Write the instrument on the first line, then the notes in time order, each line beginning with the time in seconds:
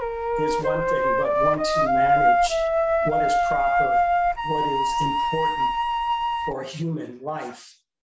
flute
0.00 A#4
0.63 C5
1.24 D5
1.57 D#5
1.86 F5
2.48 E5
3.09 F5
4.36 A#5